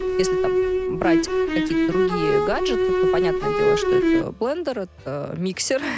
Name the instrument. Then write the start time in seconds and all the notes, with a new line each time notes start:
viola
0.00 F#4
1.03 E4
1.27 F#4
1.47 D#4
1.70 E4
1.91 F#4
2.09 G#4
2.56 F#4
3.41 G#4
3.81 F#4
4.01 E4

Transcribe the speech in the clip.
если там брать какие-то другие гаджеты, то понятное дело, что это блендер, это миксер,